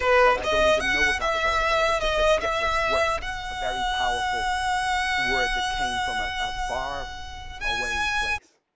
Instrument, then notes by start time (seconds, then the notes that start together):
violin
0.00 B4
0.43 D#5
0.80 F#5
1.20 E5
2.00 D#5
2.40 E5
3.21 F#5
7.60 G#5